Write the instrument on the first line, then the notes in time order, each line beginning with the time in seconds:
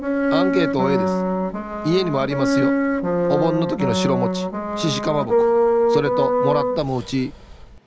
bassoon
0.00 C#4
0.77 F#3
1.52 G#3
2.28 C#4
3.02 F3
3.77 F#3
4.51 G#3
5.28 A#3
6.02 B3